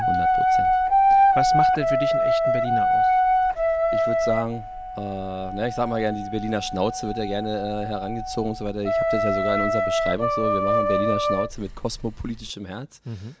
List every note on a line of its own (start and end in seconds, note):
0.00 0.88 F#5
0.89 1.32 G5
1.32 1.76 F#5
1.78 2.64 E5
2.64 3.53 F#5
3.55 4.42 E5
4.42 8.84 F#5
8.84 10.16 E5
10.18 11.50 D5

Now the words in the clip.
100 Prozent. Was macht denn für dich einen echten Berliner aus? Ich würde sagen, äh, na, ich sag mal gerne, die Berliner Schnauze wird ja gerne äh, herangezogen und so weiter. Ich habe das ja sogar in unserer Beschreibung so. Wir machen Berliner Schnauze mit kosmopolitischem Herz, mhm.